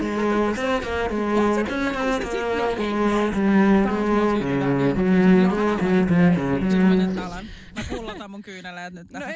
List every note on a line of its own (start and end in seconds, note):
0.00 0.55 G#3
0.56 0.82 C4
0.82 1.10 A#3
1.10 1.65 G#3
1.69 1.93 C#4
1.93 2.21 C4
2.22 2.77 A#3
2.77 3.32 G#3
3.33 3.88 G3
3.88 4.40 G#3
4.40 4.95 C#3
4.95 5.50 F#3
5.50 5.77 G#3
5.80 6.08 F#3
6.09 6.36 F3
6.36 6.60 C#3
6.60 7.15 F#3